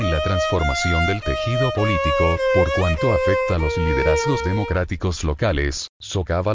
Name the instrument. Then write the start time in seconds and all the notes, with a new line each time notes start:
violin
0.00 D#5
0.59 F5
1.22 D#5
1.77 C#5
2.37 C5
2.66 C#5
2.81 D#5
2.96 C5
3.58 A#4